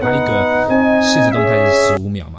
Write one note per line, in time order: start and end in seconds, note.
0.00 0.66 B3
0.00 1.34 D#4
0.00 0.68 B4
0.00 0.67 F#5
0.68 1.34 C4
0.68 1.35 D#5
0.68 1.31 G#5
1.31 1.97 C#4
1.31 1.97 G#4
1.31 1.97 C#5
1.31 1.97 E5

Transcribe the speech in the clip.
它一个现实动态是十五秒嘛？